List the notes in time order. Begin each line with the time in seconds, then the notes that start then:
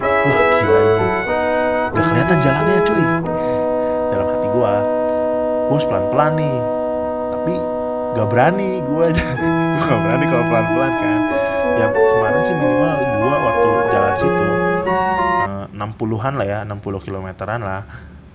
0.00 C#4 E4 G#4 E5
0.35 B3
0.63 A3 C#5 F#5
0.97 F#3 A4
1.25 B3 D#4 B4
1.94 E3 E4 G#5
2.25 F#3
2.59 G#3
2.91 E3
3.23 B3 D#4 F#5
9.34 E3 E4 G#5
10.66 E4
10.95 D#4
11.28 C#4 C#5
11.63 B3
11.92 A3 F#4 A5
12.23 B3 G#5
12.59 D4 C5
12.88 C#4 C#5
13.20 F4
13.53 A#3
13.87 F#4
14.19 F3 G#4
14.84 F#3 F#4 A#5
15.17 F4